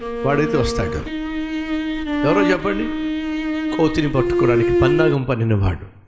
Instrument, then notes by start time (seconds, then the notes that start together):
viola
0.00 A#3
1.06 D#4
2.06 D4
2.60 D#4
4.14 F4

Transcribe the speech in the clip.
వాడైతే వస్తాడు. ఎవరో చెప్పండి? కోతిని పట్టుకోవడానికి పన్నాగం పన్నినవాడు.